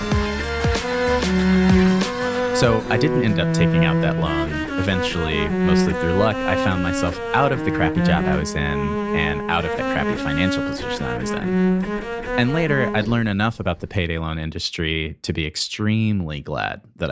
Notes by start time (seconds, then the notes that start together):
0.00 G#3
0.41 A#3
0.82 B3
1.23 F#3
2.02 B3
2.84 B2
3.26 E3
4.26 E4
4.50 D#4
4.68 C#4
4.91 B3
5.12 A#3
5.31 G#3
5.49 F#3
5.90 B3
6.31 C4
6.72 C#4
7.12 A#3
7.55 D#3
7.95 F3
8.19 F#3
8.38 G#3
9.60 A#3
9.78 C4
9.98 G#3
10.16 C#4
10.81 B3
11.00 A#3
11.21 G#3
11.42 F#3
11.85 G#3
12.02 A#3
12.26 B3
12.45 A#3
12.67 G#3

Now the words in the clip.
So, I didn't end up taking out that loan. Eventually, mostly through luck, I found myself out of the crappy job I was in and out of that crappy financial position I was in. And later, I'd learn enough about the payday loan industry to be extremely glad that